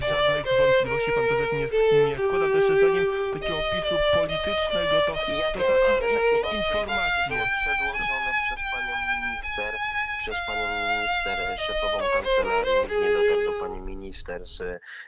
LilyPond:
\new Staff \with { instrumentName = "violin" } { \time 4/4 \tempo 4 = 140 d''4 c''4 ais'2 | a'4 g'2. | dis''4 d''4 dis''4 d''4 | dis''4 c''4 ais'4 dis''4 |
f''4 g''4. gis''4. | g''2 gis''2 | f''2. dis''4 | cis''8 c''8 ais'8 c''8 gis'2 | }